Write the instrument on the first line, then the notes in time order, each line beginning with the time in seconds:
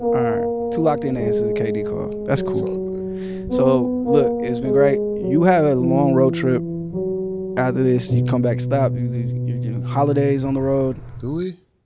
tuba
0.00 A#3
1.19 G#3
2.34 F#3
3.49 B3
4.05 A#3
4.63 G#3
5.21 F#3
5.78 E3
6.93 F#3
8.09 B2